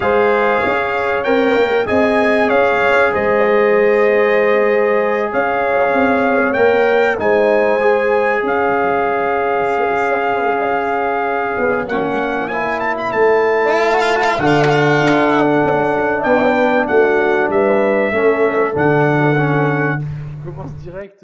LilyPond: <<
  \new Staff \with { instrumentName = "trumpet" } { \time 4/4 \tempo 4 = 96 f''2 g''4 gis''4 | f''4 dis''2.~ | dis''8 f''2 g''4 gis''8~ | gis''4. f''2~ f''8~ |
f''2. fis''4 | gis''8 a''16 b''16 a''2 fis''4~ | fis''2 g''4 fis''4 | e''2 fis''2 | }
  \new Staff \with { instrumentName = "horn" } { \time 4/4 c''4 cis''2 dis''4 | cis''4 c''2.~ | c''8 cis''2. c''8~ | c''4. cis''2~ cis''8~ |
cis''1~ | cis''2. a'4~ | a'2 b'4 fis'4 | b'4 a'2. | }
  \new Staff \with { instrumentName = "trombone" } { \time 4/4 gis'2 ais'4 gis'4~ | gis'1~ | gis'2~ gis'8 ais'4 dis'8~ | dis'8 gis'2.~ gis'8~ |
gis'2. cis'4 | e'2. d'4~ | d'1~ | d'4 cis'4 d'4 cis'4 | }
  \new Staff \with { instrumentName = "tuba" } { \time 4/4 gis4 cis'4 c'8 ais8 c'4 | cis'4 gis2.~ | gis8 cis'4 c'4 ais4 gis8~ | gis4. cis'2~ cis'8~ |
cis'2~ cis'8 b8 ais4~ | ais4 a2 d4 | d'4 cis'4 b4 a4 | g4 a4 d2 | }
>>